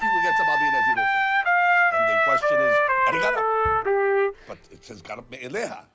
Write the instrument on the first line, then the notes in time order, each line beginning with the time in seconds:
trumpet
0.00 A5
0.96 G5
1.44 F5
1.91 E5
2.41 D5
2.88 C5
3.11 B4
3.36 A4
3.85 G4